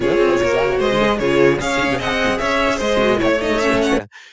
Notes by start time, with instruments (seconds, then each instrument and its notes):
0.00 cello C#4, viola F4, violin G#4 C#5
0.18 cello C4
0.42 cello A#3, violin A#4
0.59 viola F#4
0.77 cello G#3, violin C5 D#5
1.01 viola G#4
1.18 cello C#3, viola F4, violin G#4 C#5
1.59 cello C#4, viola G#4, violin C#5 F5
1.97 cello C4, violin D#5 F#5
2.38 cello C#4, violin C#5 E5
2.76 cello G#3, violin C5 D#5
2.99 viola F#4
3.16 cello A3, viola E4, violin C#5
3.41 viola D#4, violin D#5
3.60 viola C#4, violin E5
3.81 violin F#5